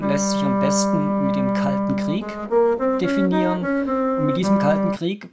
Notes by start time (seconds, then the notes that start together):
0.00 G3
2.20 G#3
2.49 A#3
2.78 C4
3.01 C#4
3.31 D#4
3.61 C#4
3.85 C4
4.42 G3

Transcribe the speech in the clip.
lässt sich am besten mit dem Kalten Krieg definieren. Und mit diesem Kalten Krieg